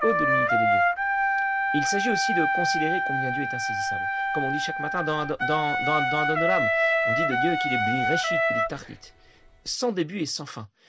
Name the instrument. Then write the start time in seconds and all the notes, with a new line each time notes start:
trumpet
0.00 D5
0.48 F5
0.95 G5
5.39 F#5
6.35 E5
7.30 F#5
8.23 E5